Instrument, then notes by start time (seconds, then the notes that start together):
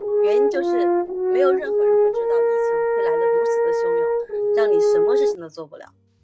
horn
0.00 G#4
0.52 F4
1.08 F#4
1.62 G#4
2.13 A#4
4.29 G#4